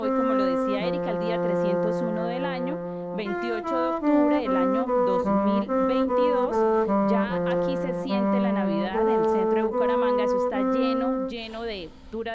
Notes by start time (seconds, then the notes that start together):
0.00 C4
0.79 F3
3.24 F4
3.63 E4
4.01 D4
4.44 C4
4.85 B3
5.23 G3
5.67 C4
6.07 B3
6.49 A3
6.86 G3
7.29 F3
8.07 G3
8.92 A3
9.70 B3
10.51 C4